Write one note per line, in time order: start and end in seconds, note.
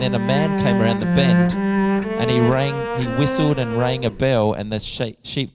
0.00 1.00 G3
1.01 1.51 F3
1.52 2.02 G3
2.02 2.52 A3
2.52 3.02 A#3
3.03 3.51 C4
3.51 4.01 A#3